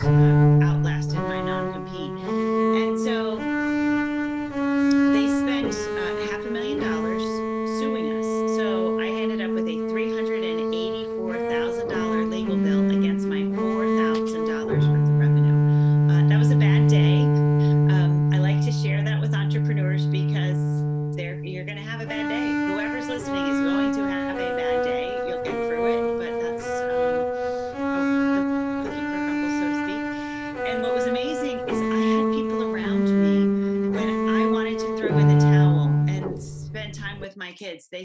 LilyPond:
\new Staff \with { instrumentName = "double bass" } { \time 4/4 \tempo 4 = 53 d4 fis4 a4 d'4 | cis'4 gis4 a2~ | a2 ais8 a8 g4 | a4 d2.~ |
d2.~ d8 d'8~ | d'8 cis'4 b4 ais4 b8~ | b8 cis'4 d'4. b4 | a4 g4 a4 d4 | }